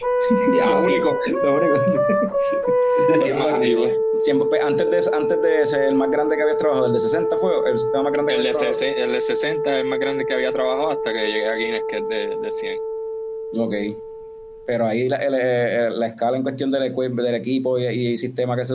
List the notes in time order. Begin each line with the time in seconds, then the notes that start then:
0.01 B4
1.32 C#5
1.96 D5
2.31 C#5
2.63 B4
3.32 A4